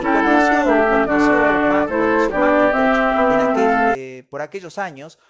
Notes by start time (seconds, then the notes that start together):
0.00 C#4 E4 A4 G5
0.22 D4 F#5
0.44 D4
0.64 A3 G4 E5
0.87 C#4
1.05 D3 D4 F#4 D5
1.86 A3 E4 A4 C5
2.30 B3 D4 G4 D5
2.72 C4 E5
3.15 B3
3.52 A3 A4 F5